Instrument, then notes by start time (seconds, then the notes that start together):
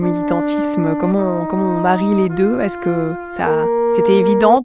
bassoon
0.00 D4
1.15 D#4
2.29 F4
3.44 A#3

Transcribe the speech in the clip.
militantisme? Comment comment on marie les deux? Est-ce que ça c'était évident